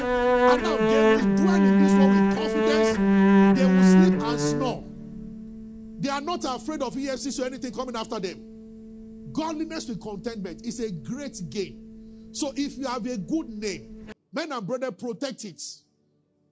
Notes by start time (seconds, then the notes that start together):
0.00 B3
0.60 A3
1.20 G3
2.36 A3
2.96 G3
3.55 F#3
4.15 D3
4.73 A3